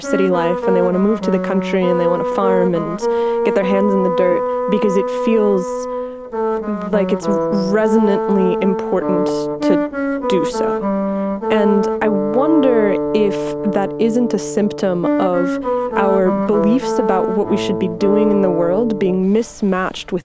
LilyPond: \new Staff \with { instrumentName = "bassoon" } { \time 4/4 \tempo 4 = 100 cis'8 b8 ais8 gis8 fis4 b4 | ais8 gis8 ais4 b2~ | b2~ b8 a8 gis8 fis8 | e4 a2 d4 |
d'8 cis'8 b8 a8 g4 a4 | d1~ | d4 d'8 cis'8 b8 a8 g8 e8 | a4 a,4 d2 | }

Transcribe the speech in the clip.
city life and they want to move to the country and they want to farm and get their hands in the dirt because it feels like it's resonantly important to do so. And I wonder if that isn't a symptom of our beliefs about what we should be doing in the world being mismatched with